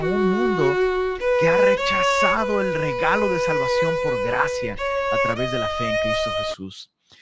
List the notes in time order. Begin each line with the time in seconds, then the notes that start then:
0.00 F#4
1.20 B4
1.77 C#5
2.37 B4
4.77 C#5
5.35 D#5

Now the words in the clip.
un mundo que ha rechazado el regalo de salvación por gracia a través de la fe en Cristo Jesús.